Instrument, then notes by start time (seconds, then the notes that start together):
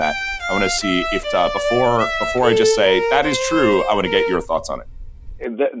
violin
0.00 G5
0.39 F5
0.81 E5
1.23 D5
1.98 E5
2.42 A4
2.81 A#4
3.22 C5
4.03 A#4